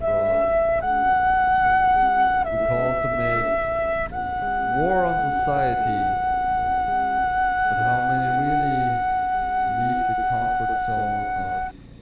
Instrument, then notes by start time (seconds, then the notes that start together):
flute
0.00 E5
0.81 F#5
2.44 E5
4.11 F#5